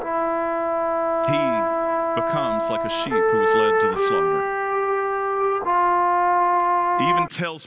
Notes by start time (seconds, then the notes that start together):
0.00 E4
3.10 A4
3.95 G4
5.64 F4